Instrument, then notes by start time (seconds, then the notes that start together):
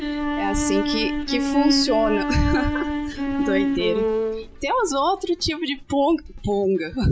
viola
0.00 D4
1.27 C#4
1.85 D4
3.17 C#4
3.79 A3